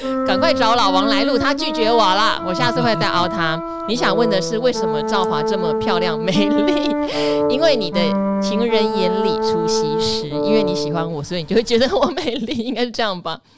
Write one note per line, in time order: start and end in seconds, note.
0.00 0.78 C4
0.78 1.57 C#4
1.57 2.36 D#4
2.36 3.93 E4
3.93 4.72 E3
4.72 6.30 A3
6.32 7.11 D4
7.11 7.89 D3
7.91 8.66 G3
8.66 10.24 A3
10.29 11.08 D3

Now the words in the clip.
赶快找老王来录，他拒绝我了，我下次会再凹他。你想问的是为什么赵华这么漂亮美丽？因为你的情人眼里出西施，因为你喜欢我，所以你就会觉得我美丽，应该是这样吧。